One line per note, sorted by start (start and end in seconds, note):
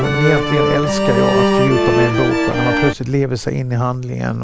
0.00 0.84 D3
0.00 0.85 A4
0.00 2.92 D5
0.00 0.41 F#5
0.41 0.82 D5
0.86 1.67 G3
0.86 1.69 G4
0.86 1.69 A#5
1.67 2.09 A3
1.67 2.10 F4
1.67 2.11 A5
2.10 2.93 A#3
2.10 2.52 E4
2.10 2.31 G5
2.31 2.51 A5
2.52 2.93 D4
2.52 2.93 G5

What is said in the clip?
Men egentligen älskar jag att fördjupa mig i en bok. Va? När man plötsligt lever sig in i handlingen.